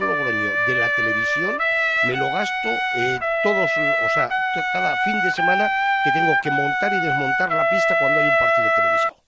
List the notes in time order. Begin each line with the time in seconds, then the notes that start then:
0.00 D5
1.58 E5
2.13 F#5
3.20 E5
4.29 F#5
5.36 G5
6.44 F#5
7.50 E5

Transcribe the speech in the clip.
Logroño de la televisión, me lo gasto eh, todos, o sea, cada fin de semana que tengo que montar y desmontar la pista cuando hay un partido televisado.